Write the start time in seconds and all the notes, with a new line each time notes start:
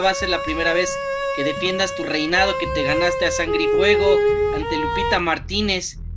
0.00 C#5
2.32 C5
3.46 G#4
4.61 A#4